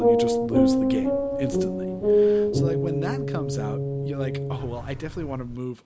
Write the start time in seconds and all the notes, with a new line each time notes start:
0.00 A#3
0.53 C4
1.03 C#4
1.52 F#3
2.01 G#3
2.54 C#3